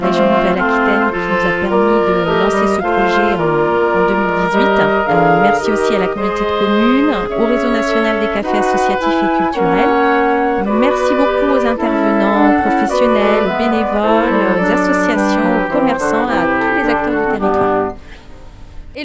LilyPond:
<<
  \new Staff \with { instrumentName = "flute" } { \time 4/4 \tempo 4 = 107 f'4 c''2 d''4 | dis''4 f''4 d''2 | dis''4 f''4 dis''2~ | dis''4 e''2 fis''4 |
gis''4 fis''2 d''4~ | d''4 e''4 fis''4 d''4 | e''8 d''8 c''4 d''4 b'4 | c''4 b'8 a'4. g'4 | }
  \new Staff \with { instrumentName = "oboe" } { \time 4/4 c'4 f'4 a'4 ais'4~ | ais'4 c''4 ais'2~ | ais'2. c''4~ | c''4 cis''2 b'4~ |
b'4 cis''2 b'4~ | b'4 a'2 b'4~ | b'4 a'2 g'4~ | g'8 fis'8 g'4. fis'8 d'4 | }
  \new Staff \with { instrumentName = "clarinet" } { \time 4/4 a4 c'4 f'2 | g'4 f'2. | g'4 gis'4 g'4 gis'4~ | gis'2 a'4 fis'4 |
e'4 cis'2 fis'4 | g'4 e'4 d'8 e'8 fis'4 | b4 e'4 d'2 | c'8 d'8 e'4 d'8. c'16 b4 | }
  \new Staff \with { instrumentName = "bassoon" } { \time 4/4 f4 a4 f4 ais4 | a8 g8 a4 ais4. gis8 | g4 d4 dis4 gis4~ | gis4 cis'2 dis'4 |
e'4 ais2 b4~ | b4 cis'4 d'8 cis'8 b8 a8 | gis4 a8 g8 fis4 g8 fis8 | e8 d8 c4 d4 g,4 | }
>>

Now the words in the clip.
région Nouvelle-Aquitaine qui nous a permis de lancer ce projet en, en 2018. Euh, merci aussi à la communauté de communes, au réseau national des cafés associatifs et culturels. Merci beaucoup aux intervenants professionnels, aux bénévoles, aux associations, aux commerçants et à tous les acteurs du territoire. Et